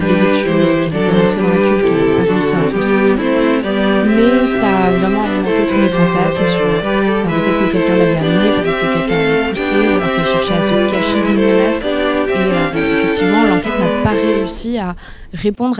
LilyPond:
<<
  \new Staff \with { instrumentName = "violin" } { \time 4/4 \tempo 4 = 132 b'4 c''4 d''8 c''8 b'4 | a'2 g'4 c''4 | d''4 e''2. | c''2 d''2 |
e''4 c''4 d''4 e''4 | f''4 g''4 e''4 d''4 | e''8 d''16 e''16 c''4 d''4 e''8 f''8 | g''4 f''4 e''8 d''8 c''4 | }
  \new Staff \with { instrumentName = "violin" } { \time 4/4 g'2 a'4 g'4~ | g'4 fis'4 g'4 e'4 | g'1 | a'8 b'8 c''2 b'8 a'8 |
b'4 a'4 g'2 | a'4 g'4. c''8 b'4~ | b'4 a'4 g'2 | a'2 b'4 a'4 | }
  \new Staff \with { instrumentName = "viola" } { \time 4/4 d'4 e'4 d'2 | e'4 d'8 c'8 b4 c'4 | b4 c'2~ c'8 d'8 | e'4 g'4 a'4 g'4 |
e'2 d'4 c'4~ | c'4 d'4 c'8 g'4 f'8 | e'2 d'4 c'8 d'8 | e'4 d'4 b4 e'4 | }
  \new Staff \with { instrumentName = "cello" } { \time 4/4 g4 e4 fis4 g4 | c4 d4 g4 a4 | g4 c'4 c4 c'8 b8 | a8 g8 f8 e8 f8 d8 g4 |
gis4 a4 b4 c'4 | a4 b4 c'4 g4 | gis4 a4 b4 c'4 | cis'4 d'4 gis4 a4 | }
>>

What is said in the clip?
dévêtue et qu'elle était entrée dans la cuve, qu'elle n'avait pas réussi à en ressortir mais ça a vraiment alimenté tous les fantasmes sur euh, bah, peut-être que quelqu'un l'avait amené, peut-être que quelqu'un l'avait poussé, ou alors qu'elle cherchait à se cacher d'une menace. Et euh, bah, effectivement, l'enquête n'a pas réussi à répondre